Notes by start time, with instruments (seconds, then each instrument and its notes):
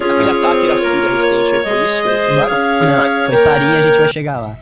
0.00 bassoon C#4, clarinet F4 G#4 C#5
0.41 bassoon C4
0.81 bassoon A#3, clarinet A#4
1.22 clarinet C#5
1.63 bassoon G#3, clarinet G#4 D#5
2.05 clarinet C5
2.46 bassoon C#4, clarinet C#5 F5
3.30 bassoon A#3, clarinet A#4 G5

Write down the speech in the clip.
Aquele ataque da Síria recente aí foi isso que eles usaram? Foi Não, foi sarinha, a gente vai chegar lá.